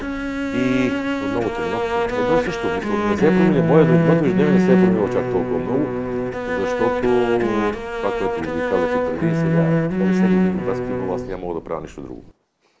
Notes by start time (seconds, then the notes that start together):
0.00 C#4
1.42 A#3
2.09 B3
2.46 A#3
2.82 G#3
3.19 F#3
3.52 E3
4.24 F#3
4.95 B2
6.32 B3
7.05 A#3
7.41 G#3
7.73 A#3
8.44 B3
9.20 E3
9.90 F#3
10.57 B2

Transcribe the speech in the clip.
И отново тренировки. Едно и също. Мисля, не се е променило. Моето, моето ежедневие не се е променило чак толкова много, защото това, което ви казах и преди сега, 50 години в баскетбол, аз няма мога да правя нищо друго.